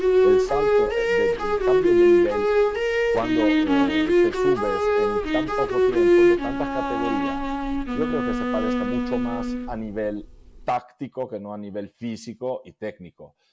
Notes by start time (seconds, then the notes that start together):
0.00 F#4
0.48 G#4
0.90 A#4
1.39 G#4
1.61 F#4
1.82 F4
2.30 G#4
2.75 A#4
3.22 D#4
3.66 C#4
3.88 D#4
4.07 F4
4.33 F#4
4.56 G#4
5.24 D#4
5.47 G#4
5.69 F#4
5.93 F4
6.38 C#4
7.86 B3